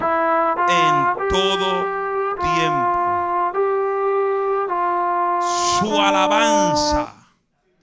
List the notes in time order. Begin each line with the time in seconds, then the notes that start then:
0.00 E4
0.56 F4
1.18 G4
2.36 F4
3.53 G4
4.68 F4
5.89 D4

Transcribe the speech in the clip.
en todo tiempo. Su alabanza